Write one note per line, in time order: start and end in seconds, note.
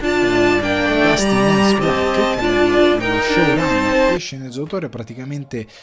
0.00 0.59 D4
0.00 0.61 F4
0.00 1.80 D5
0.00 0.62 A5
0.60 0.89 A#3
0.60 1.16 D4
0.60 1.20 G5
0.89 1.18 A3
1.16 1.77 G3
1.16 2.35 G4
1.16 1.79 A#5
1.79 2.38 C4
1.79 2.39 D#5
1.79 2.99 A5
2.40 2.99 D4
2.40 2.98 F4
2.40 3.00 D5
2.98 4.17 D#4
2.98 3.28 D#4
2.98 3.58 A#4
2.98 3.57 G5
3.28 3.56 D4
3.56 4.16 C4
3.56 4.17 C5
3.56 4.16 A5